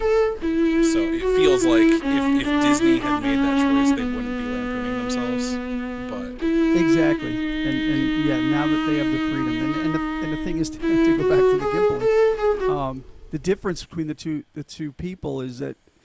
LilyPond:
\new Staff \with { instrumentName = "viola" } { \time 4/4 \tempo 4 = 150 a'4 e'2 fis'4 | e'4 cis'4 d'4 e'8 d'8 | cis'2 b2~ | b1 |
e'2 dis'2~ | dis'1~ | dis'2. e'4 | fis'4 gis'4 a'4 gis'8 fis'8 | }